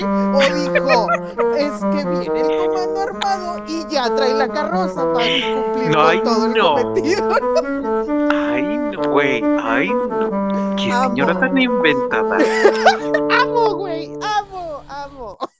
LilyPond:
\new Staff \with { instrumentName = "bassoon" } { \time 4/4 \tempo 4 = 134 g4 f2 ais8 gis8 | g8 f8 dis2 gis4~ | gis4 a4 gis8 fis8 e4 | a2. a,4 |
a8 b8 cis'8 a8 d'2 | d4 d'8 cis'8 b8 a8 g4~ | g4 fis4 b4 a4~ | a4 d2. | }